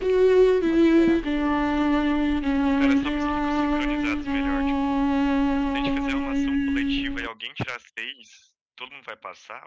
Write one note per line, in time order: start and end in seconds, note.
0.01 0.61 F#4
0.61 1.22 E4
1.24 2.42 D4
2.42 3.03 C#4
3.04 4.24 D4
4.24 7.27 C#4